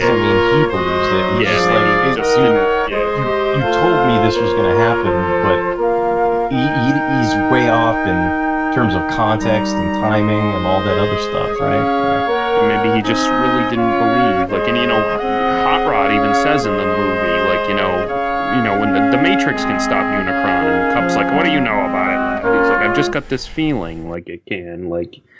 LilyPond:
<<
  \new Staff \with { instrumentName = "flute" } { \time 4/4 \tempo 4 = 83 cis''4 dis''4 f''4 fis''4 | dis''4 f''4 cis''4 c''4 | f''4 g''2.~ | g''4 ais''4 dis''2 |
f''4 fis''4 gis''4 f''4 | dis''4 fis''4 f''4 dis''4~ | dis''4 f''2 dis''4 | f''2 dis''4 cis''4 | }
  \new Staff \with { instrumentName = "oboe" } { \time 4/4 ais'4 c''4 d''4 dis''8 cis''8 | c''2~ c''8 ais'8 a'4 | ais'1~ | ais'2 c''2 |
cis''2 dis''4 cis''4 | c''4 dis''4 cis''4 c''4~ | c''4 cis''4 gis'2~ | gis'2~ gis'8 fis'8 f'4 | }
  \new Staff \with { instrumentName = "clarinet" } { \time 4/4 f'4 fis'4 gis'4 ais'4 | gis'8 g'8 f'2.~ | f'4 dis'2.~ | dis'2. gis'4~ |
gis'4 ais'4 dis'4 f'8 fis'8 | gis'1~ | gis'2 cis'4 c'4 | cis'2 c'4 cis'8 f'8 | }
  \new Staff \with { instrumentName = "bassoon" } { \time 4/4 ais4 gis8 fis8 f4 dis4 | gis4 a4 ais4 f4 | ais4 dis'2.~ | dis'4 g4 gis2 |
cis'4 ais4 c'4 cis'4 | gis4 c'4 cis'4 gis4~ | gis4 cis4 cis'4 gis4 | cis8 dis8 f8 fis8 gis4 ais8 gis8 | }
>>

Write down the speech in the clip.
doesn't mean he believes it. He's yeah just like he "It- just dude, didn't yeah you you told me this was going to happen, but he, he he's way off in terms of context and timing and all that other stuff, right? Yeah. And maybe he just really didn't believe like and you know hot rod even says in the movie like you know you know when the, the matrix can stop unicron and Kup's like what do you know about it lad? He's like i've just got this feeling like it can like